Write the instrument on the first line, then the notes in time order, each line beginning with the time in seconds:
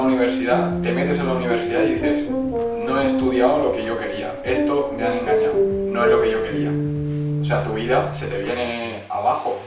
tuba
0.00 C4
0.50 F3
1.49 F4
1.74 E4
2.00 D4
2.27 C4
2.51 A#3
3.02 C4
3.50 C#4
4.54 D4
4.75 C#4
5.00 B3
5.27 A3
5.53 G3
6.00 A3
6.50 D3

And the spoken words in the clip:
universidad, te metes en la universidad y dices, no he estudiado lo que yo quería, esto me han engañado, no es lo que yo quería. O sea, tu vida se te viene abajo.